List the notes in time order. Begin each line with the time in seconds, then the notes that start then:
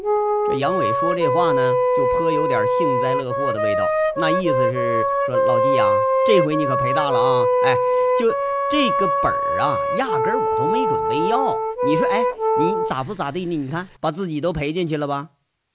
0.00 G#4
0.59 C#5
1.17 B4
3.26 C#5
3.55 D#5
4.12 C#5
4.43 C5
4.71 C#5
5.30 C5
6.48 C#5
7.07 B4
8.25 C#5
10.03 A4
11.75 B4
12.36 A4